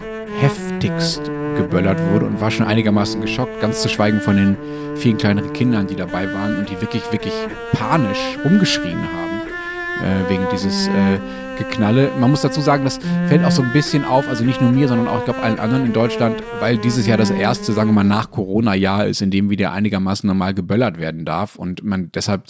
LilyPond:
\new Staff \with { instrumentName = "cello" } { \time 4/4 \tempo 4 = 106 a8 gis8 fis8 e8 d4 e4 | a,2 a4 d'4 | d2~ d8. d'4 ais16~ | ais8. a8 ais8 c'4 d'4 e'16~ |
e'8. f'4 b4 g4 c'16~ | c'2. f4 | f'8 e'8 d'8 c'8 b4 c'8 ais8 | a4 ais8 gis8 g4 gis4 | }